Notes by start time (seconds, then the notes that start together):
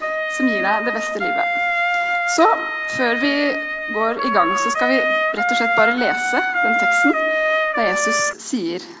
0.01 D#5
1.19 F5
2.38 D#5
4.17 C#5
4.74 D#5
5.37 F5
5.97 F#5
6.54 F5
7.13 D#5
7.73 D5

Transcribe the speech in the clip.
som gir deg det beste livet. Så før vi går i gang, så skal vi rett og slett bare lese den teksten da Jesus sier